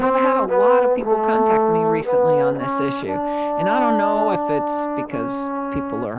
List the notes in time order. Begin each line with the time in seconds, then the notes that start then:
0.00 C4
0.48 B3
1.04 A3
2.04 B3
2.56 C#4
3.06 D4
5.08 C#4